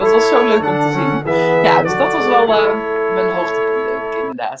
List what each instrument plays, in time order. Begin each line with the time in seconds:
0.00 tuba A3, trombone E4, horn A4, trumpet C#5
0.60 tuba D3, trombone D4, trumpet F#5
0.93 trombone C#4
1.23 tuba E3, trombone B3, horn G#4, trumpet E5
1.84 tuba F#3, trombone F#4, horn A4, trumpet D5
2.16 tuba G#3
2.48 tuba A3, trombone E4, trumpet C#5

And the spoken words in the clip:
Dat was zo leuk om te zien. Ja, dus dat was wel uh, mijn hoogtepunt, denk ik inderdaad.